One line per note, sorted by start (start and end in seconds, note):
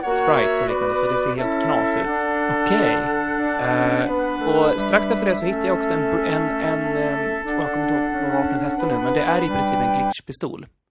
0.00 0.67 A#3
0.00 1.39 F#4
0.00 0.70 C#5
0.00 0.34 F#5
0.35 0.68 E5
0.67 1.34 B3
0.67 1.37 B4
0.67 1.35 D5
1.36 2.05 C#4
1.36 2.04 E4
1.36 4.05 A4
1.36 2.03 E5
2.03 5.41 D4
2.03 2.72 D4
2.03 4.73 F#5
2.72 3.37 D3
3.37 3.71 D4
3.73 4.06 C#4
4.05 4.38 B3
4.05 5.40 B4
4.38 4.72 A3
4.75 5.43 G3
4.75 7.45 E5
5.41 7.43 A3
5.41 7.44 C#4
5.41 8.77 A4
7.43 8.10 D4
7.43 10.12 D4
7.43 9.48 F#5
8.12 8.79 C#4
8.77 9.46 B3
8.77 10.12 B4
9.47 10.12 G3
9.47 10.12 G5